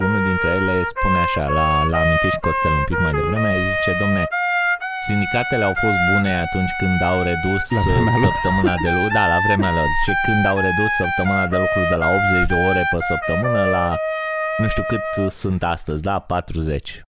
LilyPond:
\new Staff \with { instrumentName = "trumpet" } { \time 4/4 \tempo 4 = 125 ais'2 c''4 cis''4 | dis''4 c''4 ais'8 gis'8 dis''4~ | dis''4 f''4 fis''2 | f''4 fis''2. |
ais''2 g''16 ais''16 g''8 a''4 | ais''4 g''4 gis''4 g''8 f''8 | dis''4 f''4 g''4 f''8 dis''8 | d''4 dis''2. | }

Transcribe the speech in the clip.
Unul dintre ele spune așa, la, la amintit și Costel un pic mai devreme, zice, domne, sindicatele au fost bune atunci când au redus La vremea lor. săptămâna de lucru, da, la vremea lor, și când au redus săptămâna de lucru de la 80 de ore pe săptămână la nu știu cât sunt astăzi, da, 40.